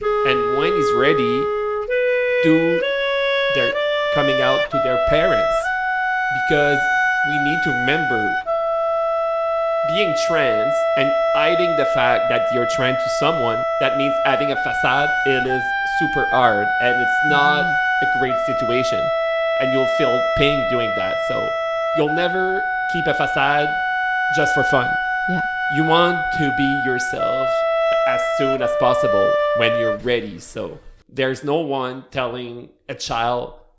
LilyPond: \new Staff \with { instrumentName = "clarinet" } { \time 4/4 \tempo 4 = 64 gis'2 b'4 cis''4 | d''4 e''4 fis''2~ | fis''4 e''2.~ | e''2.~ e''8 fis''8~ |
fis''8 g''4 fis''2 e''8~ | e''2.~ e''8 fis''8~ | fis''1~ | fis''4 e''4. d''4. | }